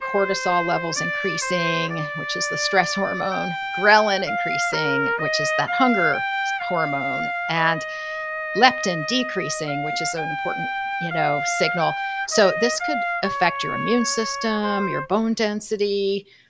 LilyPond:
\new Staff \with { instrumentName = "trumpet" } { \time 4/4 \tempo 4 = 127 c''2 d''4 c''4 | d''2. g''4~ | g''4 f''4 ais'4 dis''4 | f''4 g''4 f''2 |
dis''1~ | dis''8 f''4 g''2 f''8~ | f''4 g''4 dis''4 f''4 | cis''2. c''4 | }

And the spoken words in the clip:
cortisol levels increasing, which is the stress hormone, ghrelin increasing, which is that hunger hormone, and leptin decreasing, which is an important you know signal. So this could affect your immune system your bone density